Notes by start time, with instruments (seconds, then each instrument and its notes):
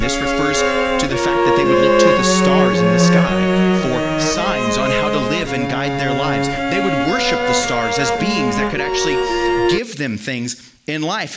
0.00 cello C#4, viola G#4, violin C#5 F5
0.55 cello C4
1.08 cello A#3, viola F4, violin A#4 C#5
1.62 cello G#3, violin C5
2.16 cello F#3, viola G#4, violin C#5
2.73 cello F3
3.25 cello F#3, viola A#4, violin D#5
3.81 cello D#3
4.35 cello G#3, viola G#4, violin C5
5.45 cello C#3, violin C#5 F5
6.56 cello C#4
7.09 cello B3
7.63 cello A#3
8.18 cello G#3
8.71 cello A#3, viola F#4, violin A#5
9.28 viola F4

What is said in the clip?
This refers to the fact that they would look to the stars in the sky for signs on how to live and guide their lives. They would worship the stars as beings that could actually give them things in life.